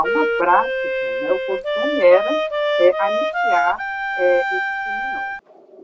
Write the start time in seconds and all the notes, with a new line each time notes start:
0.03 A#4
0.46 C5
1.64 D5
2.09 D#5
2.50 D5
2.91 D#5
3.32 F5
3.77 G5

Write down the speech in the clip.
a uma prática, né? O costume era é, anistiar é, esses criminosos.